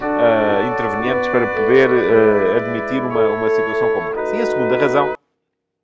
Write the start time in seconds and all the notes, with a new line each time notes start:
0.00 D4 F#4 A4 D5
0.50 C#4
1.02 B3 B4
1.54 A3
2.08 G#3 E4
3.09 A3 A4 C#5
4.14 D#4 F#4 B4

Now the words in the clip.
uh, intervenientes para poder uh, admitir uma, uma situação como essa. E a segunda razão